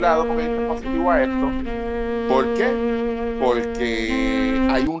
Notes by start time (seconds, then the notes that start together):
0.00 A#3
0.84 C4
1.65 A#3
4.08 C4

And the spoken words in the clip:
lado porque diste positivo a esto. ¿Por qué? Porque hay un